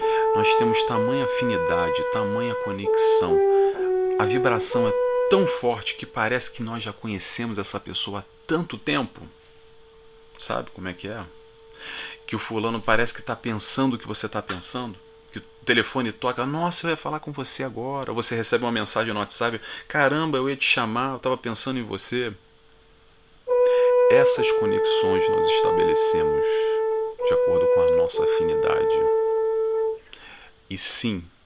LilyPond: \new Staff \with { instrumentName = "horn" } { \time 4/4 \tempo 4 = 64 a'4 b'2 a'8 g'8 | fis'4 b'4 a'2~ | a'1~ | a'1~ |
a'1~ | a'1~ | a'4 b'4 a'2~ | a'4 b'4 a'2 | }